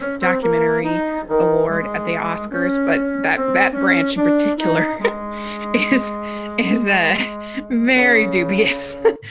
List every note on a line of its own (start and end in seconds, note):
0.00 0.18 C#4
0.21 0.42 C4
0.42 0.82 A#3
0.82 1.24 D#4
1.28 1.68 D#3
1.68 2.50 G#3
2.50 3.33 C#4
3.36 3.72 C4
3.72 4.13 C#4
4.16 4.57 D4
4.57 4.99 D#4
4.99 7.91 G#3
7.94 9.16 C#3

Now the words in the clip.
documentary award at the Oscars, but that that branch in particular is is uh, very dubious.